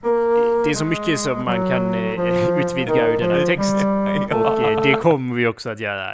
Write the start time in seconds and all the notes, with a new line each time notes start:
0.03 A#3
0.73 G#3
1.45 F#3
2.15 F3
2.86 D#3
3.19 F3
3.56 G3
4.29 A3